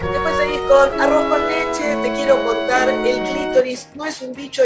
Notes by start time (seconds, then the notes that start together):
0.00 F#3 F#4 A#4 C#5
0.47 D#5
0.89 C#4 E4 G#4 E5
1.37 B3
1.80 A3 C#5 F#5
2.24 G#3
2.70 A3 D#4 F#4
3.18 F#3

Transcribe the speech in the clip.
Después seguís con arroz con leche, te quiero contar, el clítoris no es un bicho